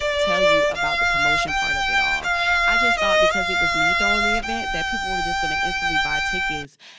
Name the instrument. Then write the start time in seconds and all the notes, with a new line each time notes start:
violin
0.00 D5
0.74 F5
1.47 G5
2.23 F5
2.97 D#5
3.30 F5
4.42 G5